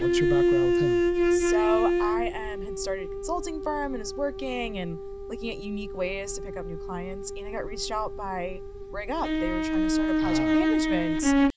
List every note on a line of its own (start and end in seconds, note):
0.00 2.29 F4
2.29 9.22 G4
9.23 11.22 D#4
11.22 11.50 C#4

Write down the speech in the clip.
What's your background with him? So I um, had started a consulting firm and was working and looking at unique ways to pick up new clients. And I got reached out by RigUp. They were trying to start a project Ah. management